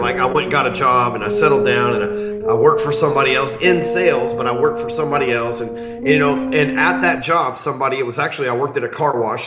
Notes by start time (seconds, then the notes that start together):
0.00 F#3
1.23 G#3
2.41 A3
3.63 A#3
6.02 C4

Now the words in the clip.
Like I went and got a job, and I settled down, and I, I worked for somebody else in sales, but I worked for somebody else, and you know, and at that job, somebody it was actually I worked at a car wash,